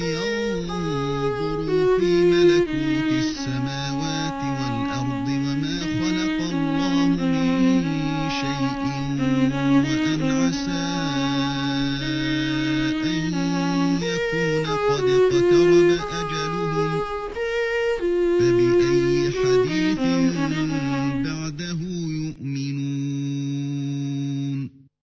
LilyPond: \new Staff \with { instrumentName = "viola" } { \time 4/4 \tempo 4 = 90 ais'4 gis'4. fis'8 f'4 | dis'4 cis'2.~ | cis'8. dis'4 cis'4 c'4 cis'16~ | cis'4.~ cis'16 c'8 cis'8 dis'8 c'8 cis'16~ |
cis'2 dis'2 | cis'4 ais'4 gis'8 fis'8 f'4 | gis'2 ais'4 f'4~ | f'4 fis'8 dis'8 c'8 cis'16 dis'16 cis'4 | }